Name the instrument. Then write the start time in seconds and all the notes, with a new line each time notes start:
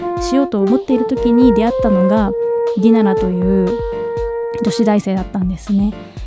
horn
0.00 F4
0.58 G4
0.88 A4
1.12 A#4
1.67 C5
2.24 A#4
2.78 A4
3.30 A#4